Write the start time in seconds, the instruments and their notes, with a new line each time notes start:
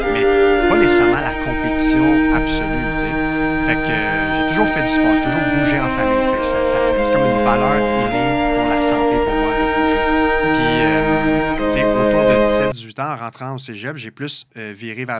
0.00 cello D4, viola G4, violin A#4 F5
0.59 viola F4
1.16 viola D#4, cello D#4, violin G5
2.34 cello D#3
4.67 cello D#4
5.23 cello D4
5.78 cello C4, violin C5
6.37 cello A#3
6.96 cello G#3, violin F5
8.10 cello A#3, viola D4, violin A#4
9.25 viola D#4, cello D#4, violin G5
10.43 cello D#3
11.57 cello G#3, violin C5 D#5